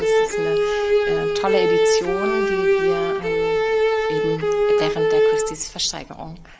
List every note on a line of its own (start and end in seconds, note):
0.00 0.29 A4
0.30 1.45 G#4
1.45 2.03 A4
2.05 3.21 G4
3.22 4.38 A4
4.40 4.95 G#4
4.95 5.54 A4